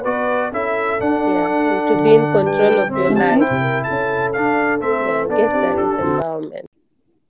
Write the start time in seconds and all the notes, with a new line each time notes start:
0.00 B3 F#4 B4 D5
0.51 C#4 E4 A4 E5
0.99 D4 F#5
1.93 D3
2.41 G3 B4 G5
2.88 C4 G4 E5
3.15 D4 A5
3.36 E4 C5 G5
3.49 C3
3.60 A#4
3.83 A4 A5
3.89 C#4
4.32 D4 F5
4.80 A3 C4 E5
5.28 B3 D4 D5
5.51 C4 G4
5.76 D4 A4
5.99 D3 C4 F#4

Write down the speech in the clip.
Yeah, and to be in control of your mm-hmm. life. Yeah, I guess that is empowerment.